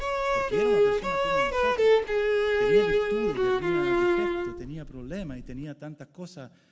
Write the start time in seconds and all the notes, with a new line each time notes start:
0.00 C#5
0.50 G#4
1.02 C#5
1.51 B4
1.77 A4
2.07 G#4
3.36 F#4
3.61 F4